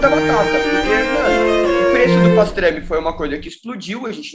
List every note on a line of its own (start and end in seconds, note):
0.00 0.44 D#3
0.00 1.25 D#4
0.00 0.83 A#4
0.00 1.22 G5
0.44 0.64 D#4
0.64 0.84 D4
0.83 1.05 C4
0.83 1.85 C5
1.05 1.23 A#3
1.23 1.64 A3
1.23 2.47 F4
1.23 1.43 F5
1.47 1.65 D#5
1.65 2.04 A#3
1.65 2.06 C#5
1.86 2.27 A#4
2.04 2.45 F3
2.04 2.47 C5
2.28 2.48 A4